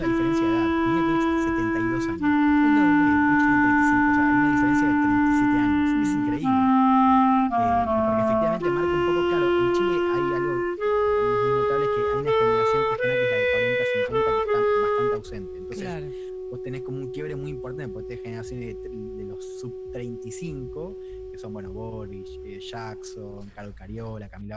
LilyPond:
\new Staff \with { instrumentName = "clarinet" } { \time 4/4 \tempo 4 = 82 e'2. d'4~ | d'1~ | d'8. c'4. ais8 a4 f'16~ | f'2~ f'8. gis'4~ gis'16~ |
gis'8. a'4 b'4. a'8 gis'16~ | gis'8. fis'2.~ fis'16~ | fis'1~ | fis'1 | }